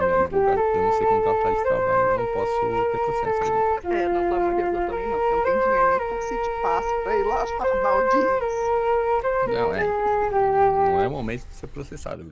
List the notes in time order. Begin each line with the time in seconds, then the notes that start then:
0.00 C5
0.31 G4
0.56 A4
1.64 C5
2.17 A#4
3.24 A4
3.83 F4
4.90 A#4
5.44 C5
5.98 A#4
7.62 C5
8.40 A#4
9.23 C5
9.46 A#4
9.76 G#4
10.31 G4